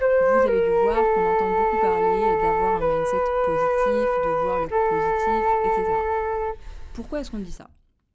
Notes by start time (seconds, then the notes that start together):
0.00 C5
0.47 A#4
0.94 A4
2.80 B4
4.70 A4